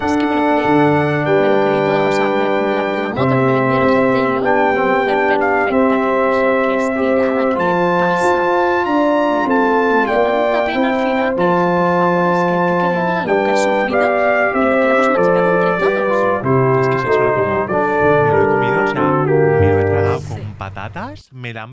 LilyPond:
<<
  \new Staff \with { instrumentName = "trumpet" } { \time 4/4 \tempo 4 = 95 fis''2 g''2~ | g''4 e''2 g''4~ | g''8 f''8 e''2. | a''2 ais''4 a''4 |
g''2 a''2~ | a''4 g''4 f''4 e''4 | d''2 c''2 | d''4 ais'4 a'8 g'4. | }
  \new Staff \with { instrumentName = "horn" } { \time 4/4 a'2 b'2~ | b'4 g'2.~ | g'2. c''4~ | c''2 d''4 a'4 |
d''4 c''2.~ | c''4 b'4 d''4 c''4~ | c''4 b'4 g'4 fis'8 g'8 | a'4. g'8 fis'4 d'4 | }
  \new Staff \with { instrumentName = "trombone" } { \time 4/4 d'1~ | d'4 c'2 d'8 c'8 | d'4 c'2 g'4 | f'1~ |
f'4 e'4 f'2~ | f'8 e'8 d'4 g'2 | a'4 g'8 f'8 e'4 dis'4 | d'2 c'8 ais4. | }
  \new Staff \with { instrumentName = "tuba" } { \time 4/4 d'4 d4 g2~ | g4 c4 c'4 b4~ | b4 c'2. | f4 f'4 d'4 c'4 |
ais4 c'4 f2~ | f4 g4 b4 c'4 | f4 g4 c4 a8 g8 | fis8 d8 g4 d4 g,4 | }
>>